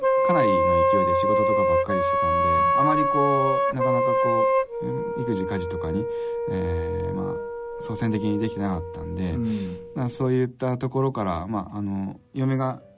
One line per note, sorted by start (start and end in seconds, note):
0.00 1.85 C5
1.85 3.73 C#5
3.78 4.65 C5
4.65 10.27 A#4